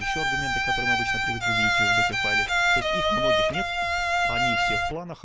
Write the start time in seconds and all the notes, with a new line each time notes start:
0.00 G5
1.40 F5
2.12 G5
2.48 F5
2.81 D#5
3.53 F5